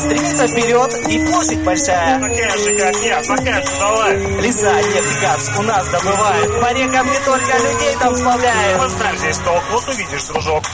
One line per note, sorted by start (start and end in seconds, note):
0.00 0.50 D4
0.52 1.02 A#3
1.03 1.76 D#4
1.76 2.01 C#4
2.04 2.27 C4
2.27 2.52 A#3
2.52 3.01 G#3
3.01 3.26 A#3
3.28 3.53 C4
3.53 4.02 C#4
4.02 4.52 G3
4.55 5.03 G#3
5.03 6.01 C#3
6.01 6.26 F#3
6.28 6.52 G#3
6.52 6.76 A#3
6.76 7.01 C4
7.03 7.27 C#4
7.27 7.50 B3
7.50 8.00 A#3
8.02 8.51 B3
8.51 9.51 F#3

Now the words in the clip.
Стремится вперед и площадь большая. Такая же, как я, такая же удалая. Леса, нефть и газ у нас добывают. По рекам не только людей там сплавляют гуляем. Мы знаем здесь толк, вот увидишь, дружок.